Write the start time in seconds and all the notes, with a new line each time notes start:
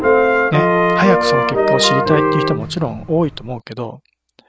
0.00 A3 C4 C5 F5
0.51 F3 F4 A4 D#5
1.01 A#3 A#4 D5
1.53 G3 D#4 D#5
1.82 F4
2.04 D#3 G4 C5